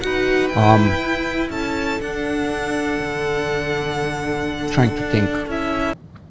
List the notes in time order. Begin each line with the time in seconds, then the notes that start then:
0.00 D#4 F#4 B4 F#5
0.48 E4 G5
1.49 C#4 A4 A5
2.00 D4 F#5
2.99 D3
4.97 D4
5.46 C#4 E4 E5